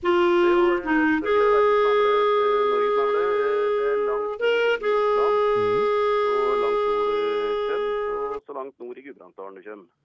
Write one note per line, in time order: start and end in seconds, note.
0.02 0.82 F4
0.83 1.22 D#4
1.22 4.39 G#4
4.39 4.79 A#4
4.80 8.39 G#4